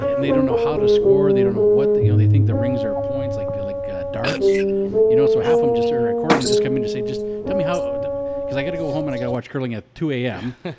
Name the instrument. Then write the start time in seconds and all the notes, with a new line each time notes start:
tuba
0.00 C#4
0.28 C4
0.49 A#3
0.75 G#3
1.03 G3
1.55 G#3
2.01 G#2
2.51 C#4
4.39 G3
4.92 A3
5.42 A#3
6.44 G#3
7.45 C#4